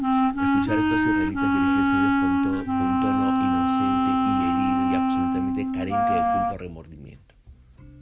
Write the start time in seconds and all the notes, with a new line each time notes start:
0.00 C4
0.33 C#4
0.65 D#4
1.32 C#4
2.64 C4
5.88 A#3